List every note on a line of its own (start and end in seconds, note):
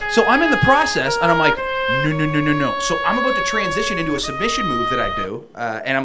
0.00 1.04 G#4
1.05 1.56 A#4
1.56 2.09 C5
2.10 4.20 C#5
4.22 5.27 D#5